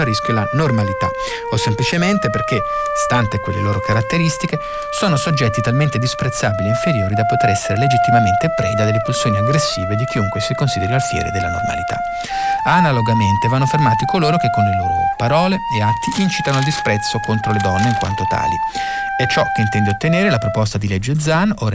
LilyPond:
\new Staff \with { instrumentName = "flute" } { \time 4/4 \tempo 4 = 93 d''4 c''4 ais'4 dis''4 | d''4 c''2 d''4~ | d''2 e''4 f''8. e''16 | f''4 e''4 d''4 e''4~ |
e''8 f''2~ f''8 g''8 a''8 | ais''4 a''8. g''16 f''4 g''8 gis''8 | ais''4 gis''2 g''4 | a''4 g''2 e''4 | }